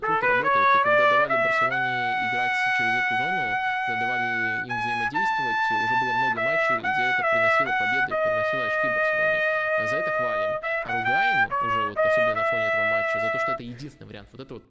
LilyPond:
\new Staff \with { instrumentName = "trumpet" } { \time 4/4 \tempo 4 = 141 a'8 b'8 cis''4 d''4 e''4 | fis''1~ | fis''2. gis''4 | a''2. e''4 |
fis''4 e''4 fis''4 dis''4~ | dis''1~ | dis''4 e''8 fis''8 g''4 cis''4 | dis''4 e''2. | }